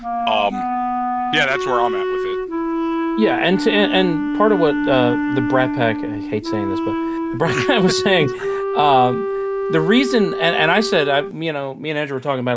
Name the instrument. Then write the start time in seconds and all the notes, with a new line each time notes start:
clarinet
0.00 A#3
0.48 B3
1.49 F#4
2.47 E4
3.47 D4
6.41 E4
7.40 F#4
8.38 G4